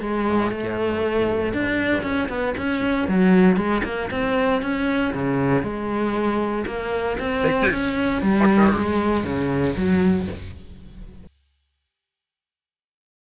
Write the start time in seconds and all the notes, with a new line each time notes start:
0.00 G#3
0.51 A3
1.53 D4
2.02 C#4
2.28 B3
2.57 C#4
3.07 F#3
3.56 G#3
3.83 A#3
4.10 C4
4.62 C#4
5.13 C#3
5.62 G#3
6.66 A#3
7.19 C4
7.70 C#4
8.22 G3
8.72 G#3
9.24 C#3
9.76 F#3